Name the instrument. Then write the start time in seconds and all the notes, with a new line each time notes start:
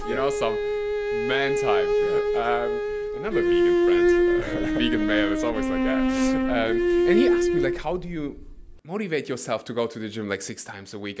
viola
0.00 G#4
3.31 F4
4.45 D#4
5.53 C4
6.67 F4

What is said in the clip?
You Yeah. know, some man time. Yeah. Um, another vegan friend, uh, vegan male, is always like that. Um, and he asked me, like, how do you motivate yourself to go to the gym like six times a week?